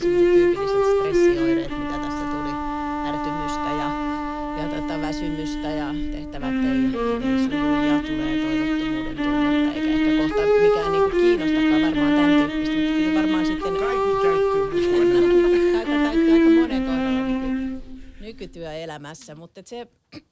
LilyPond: \new Staff \with { instrumentName = "viola" } { \time 4/4 \tempo 4 = 108 f'4 g'4 f'8 e'8 d'4~ | d'1~ | d'2.~ d'8 c'8~ | c'8 ais8 c'8 d'4 dis'4.~ |
dis'8 d'4 dis'4 gis'4 g'8 | f'8 dis'4 d'4 dis'4.~ | dis'8 g'2 f'4.~ | f'8 d'8 e'4 c'2 | }